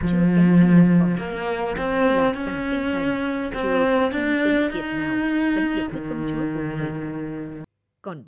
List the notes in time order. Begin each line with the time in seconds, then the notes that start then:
0.02 F3
1.17 A#3
1.77 C4
2.34 C#4
3.53 C4
4.11 D4
4.70 D#4
5.91 D#3